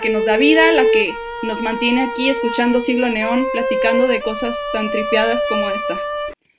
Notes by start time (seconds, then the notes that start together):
0.00 A4
1.06 A#4
3.20 C5
4.20 D5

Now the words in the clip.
que nos da vida, la que nos mantiene aquí escuchando Siglo Neón, platicando de cosas tan tripeadas como esta.